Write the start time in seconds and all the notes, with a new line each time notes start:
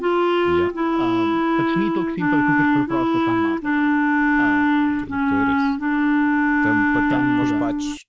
0.00 F4
0.73 E4
2.18 D4
2.87 E4
3.61 D4
5.07 C#4
5.78 D4